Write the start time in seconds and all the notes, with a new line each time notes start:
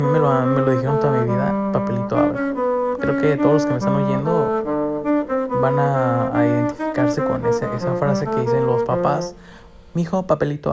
0.00 B3
0.41 C4
0.85 A3
1.26 G3
2.13 D4
2.33 C#4
2.54 B3
2.97 C#4
3.36 D4
3.80 G3
4.23 A3
4.63 D3
5.03 D4
5.28 C4
5.48 B3
5.92 C4
6.31 D4
6.78 D#4
6.95 D4
7.17 C4
7.42 A#3
7.60 G#3
7.80 F3
8.04 G3
8.24 A3
8.44 A#3
8.89 F3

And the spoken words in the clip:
mí me lo, me lo dijeron toda mi vida, papelito habla. Creo que todos los que me están oyendo van a, identificarse con ese, esa frase que dicen los papás, mi hijo, papelito